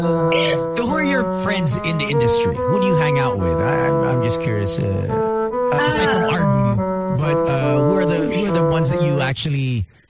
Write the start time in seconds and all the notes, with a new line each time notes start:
0.00 E3
0.87 F#3
1.69 G#3
2.11 A#3
2.54 B3
3.36 E3
5.07 A3
5.50 B3
5.92 A3
6.36 G3
6.75 F#3
7.21 E3
7.59 D3
8.46 E3
8.87 F3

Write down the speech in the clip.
So who are your friends in the industry? Who do you hang out with? I, I'm I'm just curious. Uh, uh, aside from RD, but uh, who are the who are the ones that you actually